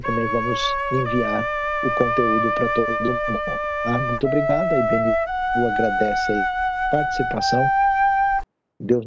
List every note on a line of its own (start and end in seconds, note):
0.02 1.04 C#5
1.04 4.20 D5
4.22 5.26 E5
5.26 7.36 F#5
7.36 8.42 G5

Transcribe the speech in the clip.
também vamos enviar o conteúdo para todo mundo. Tá? Muito obrigado, a IBNU agradece a participação. Deus